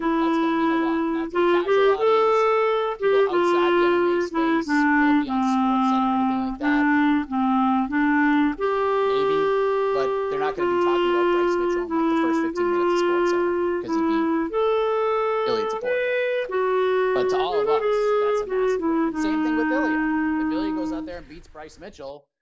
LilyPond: \new Staff \with { instrumentName = "clarinet" } { \time 4/4 \tempo 4 = 91 e'2 f'8 g'8 a'4~ | a'8 g'8 f'4. e'8 d'4 | c'2 d'4 c'4 | d'4 g'2. |
f'2 e'4 f'4~ | f'4 e'4 a'2 | b'4 fis'4. gis'16 a'16 gis'4 | fis'8 e'8 dis'2. | }